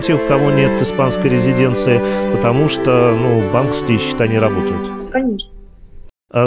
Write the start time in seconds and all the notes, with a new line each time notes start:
0.00 A3 E4 A4 C5
0.44 G3
0.85 F#3 D4 D5
1.29 C5
1.68 G3 G4 B4
2.53 C3 E4 A4
3.37 D3 D4 F#4
3.82 C4
4.21 G3 B3 G4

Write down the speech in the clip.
тех, у кого нет испанской резиденции, потому что, ну, банковские счета не работают. Конечно. А